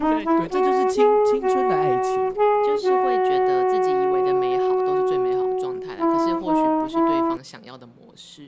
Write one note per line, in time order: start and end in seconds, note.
0.00 0.22 D#4
0.23 0.46 E4
0.49 0.94 F#4
0.94 1.38 G#4
1.38 2.32 F#4
2.35 2.80 G#4
2.80 5.95 F#4
5.95 6.42 E4
6.42 6.89 D#4
6.89 7.36 E4